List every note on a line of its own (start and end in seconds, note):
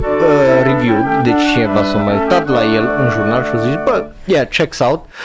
0.00 0.44 D3
0.00 0.41 F#4
0.00 1.02 A4
0.00 0.43 D5
0.41 0.64 C#4
0.41 0.61 E4
0.41 0.85 E5
0.64 0.84 B3
0.64 0.84 D4
0.84 1.03 C#4
0.84 1.04 E4
0.84 1.27 G5
1.02 1.24 A3
1.02 1.21 C#4
1.02 1.22 G4
1.21 2.03 D4
1.21 1.65 D4
1.21 1.45 A4
1.27 1.65 F#5
1.45 1.63 F#4
1.63 2.06 G3
1.63 2.04 B4
1.63 2.47 E5
2.05 2.44 A3
2.05 2.46 C#4
2.05 2.26 A4
2.26 2.45 G4
2.44 4.08 D3
2.44 4.12 A3
2.44 4.08 F#4
2.44 4.12 D5